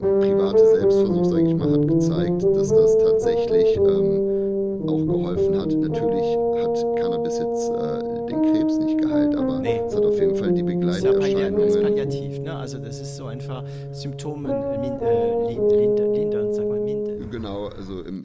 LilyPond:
\new Staff \with { instrumentName = "tuba" } { \time 4/4 \tempo 4 = 112 g4 a8 g8 f8 e8 d8 e8 | f8 g8 a4 ais8 a8 g4~ | g4 dis8 f8 g8 dis8 ais4~ | ais2.~ ais8 dis'8~ |
dis'4 d'8 c'8 ais8 gis8 g8 f8~ | f8 g4 gis4 cis4.~ | cis2. cis'4 | ais4 gis2. | }